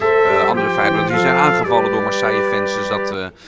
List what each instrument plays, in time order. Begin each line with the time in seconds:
0.00 tuba A3, trombone A4, horn C5, trumpet E5
0.27 tuba G3
0.53 tuba F3, trombone G4, trumpet G5
0.81 tuba E3
1.10 tuba F3, trombone A4, trumpet F5
1.64 tuba G3, trombone G4, horn B4, trumpet D5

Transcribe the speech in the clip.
eh, andere Feyenoorders die zijn aangevallen door Marseille-fans. Dus dat,